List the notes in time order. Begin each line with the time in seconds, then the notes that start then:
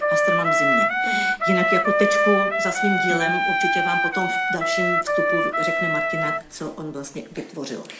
0.00 D5
0.44 E5
0.90 F#5
1.40 E5
1.84 D5
2.50 E5
2.74 F#5
3.20 G5
4.12 F#5
4.59 E5
5.06 D5
5.52 E5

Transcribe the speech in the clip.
Hasterman v zimě. Hmm. Jinak jako tečku za svým dílem určitě vám potom v dalším vstupu řekne Martina, co on vlastně vytvořil.